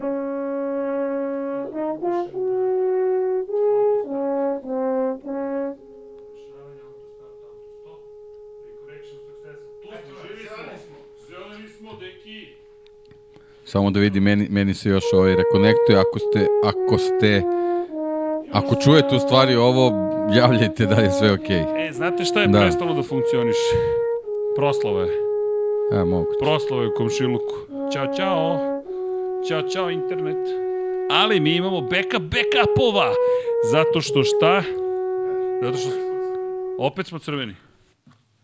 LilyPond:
\new Staff \with { instrumentName = "horn" } { \time 4/4 \tempo 4 = 52 cis'4. dis'16 f'16 fis'4 gis'8 cis'8 | c'8 cis'8 gis'2.~ | gis'1~ | gis'4 ais'4 gis'8 fis'8 f'8 dis'8 |
cis'4 dis'4 cis'8 dis'8 f'4 | ais'4 gis'2. | cis'4 fis'2. | gis'8 b'8 ais'8 gis'8 fis'2 | }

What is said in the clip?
Je li ugašen uh, autostart? Odrešavanje, autostart, autostop. Recorrection successful. Tu smo, živi smo. Zeleni smo, deki. Samo da vidi, meni, meni se još ovaj rekonektuje. Ako ste, ako ste, ako čujete u stvari ovo, javljajte da je sve okej. E, znate šta je Da. prestalo da funkcioniš? Proslava je. Okay. E, mogu. Proslava je u komšiluku. Ćao, čao. Ćao, čao, internet. Ali mi imamo backup backupova. Zato što šta? Zato što... Opet smo crveni.